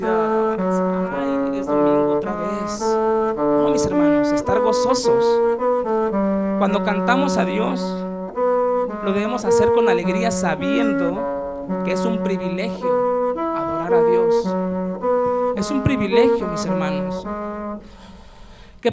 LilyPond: \new Staff \with { instrumentName = "bassoon" } { \time 4/4 \tempo 4 = 108 a4 fis4 cis4 d4 | gis4 a4 d4 d'4 | b4 ais4 b8 a8 g4 | fis2. b4 |
gis4 ais4 fis4 cis'4 | cis4 fis2 b4 | e'4 ais4 fis4 b4 | gis4 ais8 gis8 fis4 gis4 | }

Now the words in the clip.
a ir a la alabanza. Ay, es domingo otra vez. No, mis hermanos, estar gozosos. Cuando cantamos a Dios, lo debemos hacer con alegría sabiendo que es un privilegio adorar a Dios. Es un privilegio, mis hermanos. ¿Qué